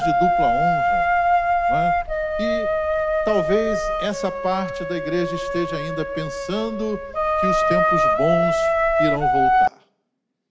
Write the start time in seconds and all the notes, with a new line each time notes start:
0.00 F5
2.07 D#5
4.09 C#5
7.14 D#5
8.15 E5
9.19 F#5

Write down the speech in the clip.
de dupla honra. É? E talvez essa parte da igreja esteja ainda pensando que os tempos bons irão voltar.